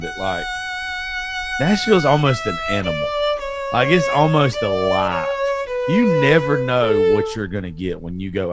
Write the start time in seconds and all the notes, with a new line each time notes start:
0.00 F#5
2.25 E5
2.84 D5
3.39 C#5
4.53 D5
5.11 C#5
5.66 B4
6.79 A4